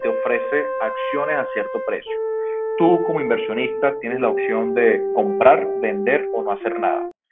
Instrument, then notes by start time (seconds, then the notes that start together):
horn
0.00 C5
2.06 A4
4.07 G4
6.60 F4